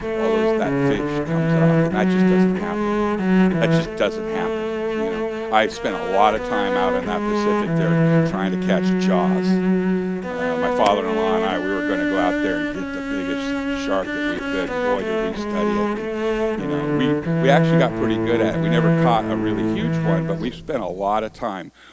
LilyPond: \new Staff \with { instrumentName = "cello" } { \time 4/4 \tempo 4 = 94 a4 cis8 d8 e4 fis4 | gis4 fis8 e8 a2~ | a4 ais4 b4 gis4 | e4 fis2. |
b4 a4 d'2 | cis'2 d'8 cis'8 b8 a8 | gis4 a4 d4 e4 | a,4 e4 a,4 e4 | }